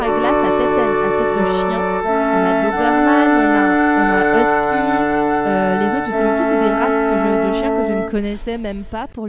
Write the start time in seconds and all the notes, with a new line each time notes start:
0.00 D3 F#4 A4 D5
1.36 F#3
2.03 A3 C#4 E5
2.70 D4 F#5
4.06 D3
6.10 A3 C#4 E5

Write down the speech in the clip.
à glace à tête, à tête de chien. On a Doberman, on a, on a Husky, euh, les autres, je sais même plus, c'est des races que je, de chiens que je ne connaissais même pas pour